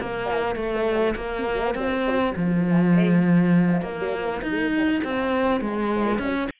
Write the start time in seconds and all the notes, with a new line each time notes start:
0.00 A#3
0.55 A3
1.15 A#3
1.74 C4
2.36 F3
3.81 A#3
4.41 D#4
5.03 C4
5.60 G#3
6.18 C#4